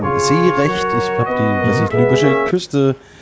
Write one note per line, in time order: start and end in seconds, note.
0.00 0.64 C#3
0.00 0.66 F4
0.00 0.62 G#4
0.00 1.25 C#5
0.64 1.27 F#3
0.64 1.91 F#4
0.64 1.26 A#4
1.25 1.90 B3
1.25 1.57 B4
1.25 1.88 D#5
1.58 1.89 A#4
1.89 2.21 G#3
1.89 2.20 B3
1.89 2.51 G#4
1.89 2.51 E5
2.20 2.51 A#3
2.20 2.51 C#4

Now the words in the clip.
Seerecht, ich habe die, was ich, libysche Küste